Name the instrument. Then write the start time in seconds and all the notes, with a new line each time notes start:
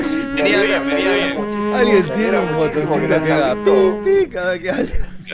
cello
0.00 C#4
1.35 G#3
2.03 A#3
2.74 D#3
3.45 G#3